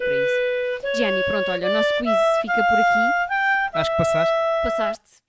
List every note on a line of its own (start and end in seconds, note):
0.00 0.81 B4
0.82 1.62 C#5
1.62 2.03 D5
2.04 2.45 E5
2.46 3.28 F5
3.28 3.69 G5
3.72 4.95 E5